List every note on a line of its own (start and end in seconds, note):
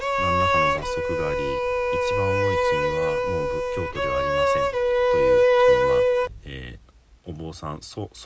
0.00 0.78 C#5
0.81 3.93 B4
3.95 4.72 C#5
4.72 6.27 B4